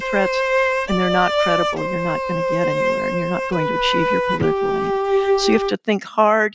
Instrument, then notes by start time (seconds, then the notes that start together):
violin
0.00 C5
0.87 D5
1.76 C5
3.51 B4
4.41 G4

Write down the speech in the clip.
threats and they're not credible, you're not going to get anywhere and you're not going to achieve your political aim. So you have to think hard.